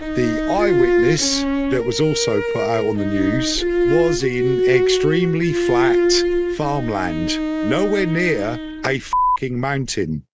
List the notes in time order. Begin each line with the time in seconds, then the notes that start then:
0.00 D#4
0.57 F4
1.19 C#4
1.79 A#4
2.96 D#4
3.59 F4
4.19 F#4
5.39 F4
6.58 D#4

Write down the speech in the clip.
the eyewitness that was also put out on the news was in extremely flat farmland, nowhere near a fucking mountain.